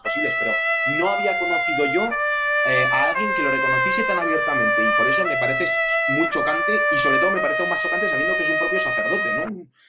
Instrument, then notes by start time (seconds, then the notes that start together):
trumpet
0.04 E5
1.04 F5
2.10 D5
3.14 C5
4.20 D5
5.24 E5
6.31 D5
7.34 D#5